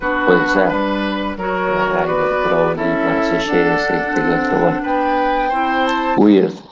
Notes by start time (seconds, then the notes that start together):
0.00 B3 D4 F#4 B4
0.68 G3 B4
1.36 F#3 F#4 A#4 C#5
2.06 B3 B4 D5
2.75 C#4 E4 A4 E5
3.45 D4 F#5
4.12 C4
4.82 B3 B4 G5
5.48 C4 E4 C5
5.86 A5